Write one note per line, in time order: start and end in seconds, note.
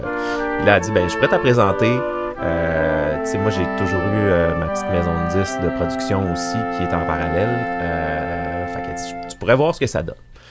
0.00 0.77 A#3
0.00 0.79 D4
0.00 0.37 F4
0.00 0.77 D5
0.37 0.76 G4
0.77 1.55 A3
0.77 1.18 E4
0.77 1.56 A4
0.77 1.55 C#5
1.18 1.57 F4
1.56 2.35 B3
1.56 2.34 D4
1.56 1.94 G4
1.56 2.34 D5
1.94 2.32 F4
2.34 2.74 C4
2.34 2.73 E4
2.34 3.11 G4
2.34 3.89 E5
2.73 3.12 B3
2.73 3.09 D4
3.09 3.51 A3
3.09 4.65 C4
3.09 4.66 A4
3.51 3.90 G3
3.89 4.64 F3
3.89 5.44 D5
4.64 5.42 G3
4.64 6.21 G4
4.71 5.47 B3
5.44 6.24 C3
5.44 9.37 C4
5.44 6.22 E5
6.23 9.36 F3
6.23 9.35 A4
6.23 9.36 F5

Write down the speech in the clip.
Puis là, elle a dit ben, Je suis prête à présenter. Euh, moi, j'ai toujours eu ma petite maison de disques de production aussi qui est en parallèle. Euh, fait dit Tu pourrais voir ce que ça donne.